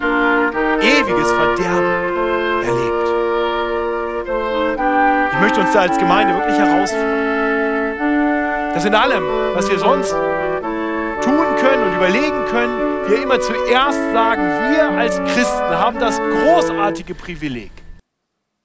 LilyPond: <<
  \new Staff \with { instrumentName = "flute" } { \time 4/4 \tempo 4 = 113 ais'4. c''8 d''4 c''4~ | c''4 d''2. | c''4 g''4 a''4 g''4 | fis''4 e''2 fis''4~ |
fis''4 d''2. | cis''4 d''2.~ | d''2 e''4 fis''8 e''8 | d''2 cis''4 b'4 | }
  \new Staff \with { instrumentName = "oboe" } { \time 4/4 f'4 g'8 a'8 ais'4 a'4 | c''4 ais'2. | c''4 g'2 a'4~ | a'1~ |
a'4 b'4. a'8 g'4 | a'1~ | a'4 b'4 a'2~ | a'4 b'4 a'2 | }
  \new Staff \with { instrumentName = "clarinet" } { \time 4/4 d'4 dis'4 f'2~ | f'1~ | f'8 dis'8 d'4 dis'4 e'4 | d'4 cis'2 d'4~ |
d'4 fis'4 g'4. fis'8 | e'4 fis'2.~ | fis'2 e'4 d'4~ | d'8 cis'8 b4 cis'8 d'8 e'4 | }
  \new Staff \with { instrumentName = "bassoon" } { \time 4/4 ais4 dis4 ais,4 f4 | a4 ais2. | a4 b4 c'4 cis'4 | d'4 a2 d'4~ |
d'4 b8 a8 g8 fis8 e4 | a4 d2. | d'8 cis'8 b4 cis'4 d'4 | fis4 gis4 a4 e4 | }
>>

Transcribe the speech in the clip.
ewiges Verderben erlebt. Ich möchte uns da als Gemeinde wirklich herausfordern, dass in allem, was wir sonst tun können und überlegen können, wir immer zuerst sagen, wir als Christen haben das großartige Privileg,